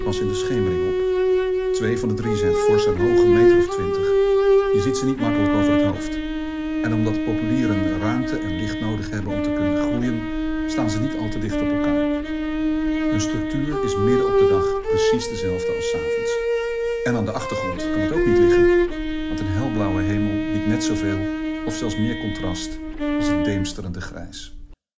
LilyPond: \new Staff \with { instrumentName = "viola" } { \time 4/4 \tempo 4 = 81 fis'2. gis'4 | f'4 g'2 d'4 | dis'1~ | dis'8 d'4 dis'2 d'8~ |
d'8 dis'2 g'4. | a'8 ais'2. c''8 | dis'8 f'4 dis'2~ dis'8~ | dis'2. d'4 | }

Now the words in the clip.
pas in de schemering op? Twee van de drie zijn fors en hoog, een meter of twintig. Je ziet ze niet makkelijk over het hoofd. En omdat populieren ruimte en licht nodig hebben om te kunnen groeien, staan ze niet al te dicht op elkaar. Hun structuur is midden op de dag precies dezelfde als s avonds. En aan de achtergrond kan het ook niet liggen, want een helblauwe hemel biedt net zoveel of zelfs meer contrast als het deemsterende grijs.